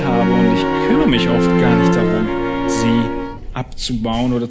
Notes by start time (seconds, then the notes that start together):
0.00 F#3 C#4 A#4
0.55 D#3 F#4
1.09 F3 C4 F4 A4
1.66 C#4
1.96 D#4
2.22 A#2 C#4 A#4